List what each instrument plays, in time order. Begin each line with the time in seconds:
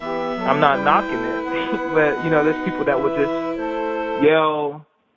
0.00 bassoon E3, viola B3, saxophone G4, clarinet E5
0.36 bassoon F#3, saxophone A4
0.71 bassoon G3, viola E4, saxophone B4, clarinet G5
1.07 bassoon A3
1.43 bassoon B3, clarinet F#5
2.13 bassoon B2, viola D#4
2.85 bassoon E3, viola E4, clarinet E5
3.55 bassoon A3, saxophone A4, clarinet C5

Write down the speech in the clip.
I'm not knocking it, but you know, there's people that would just yell